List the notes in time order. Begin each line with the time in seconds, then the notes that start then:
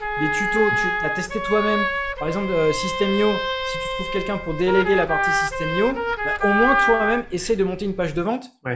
0.00 G#4
1.29 C#5
2.16 C5
4.65 A#4
4.84 G#4
5.08 G4
5.51 C5
5.95 A#4
6.16 G#4
6.39 G4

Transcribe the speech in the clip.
des tutos, tu as testé toi-même. Par exemple, euh, System.io, si tu trouves quelqu'un pour déléguer la partie System.io, bah, au moins toi-même, essaie de monter une page de vente.